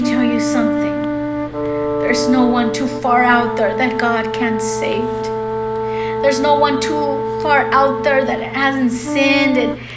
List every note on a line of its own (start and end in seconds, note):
0.00 1.50 D4
1.51 3.01 D3
3.02 9.02 A3
9.03 9.76 D4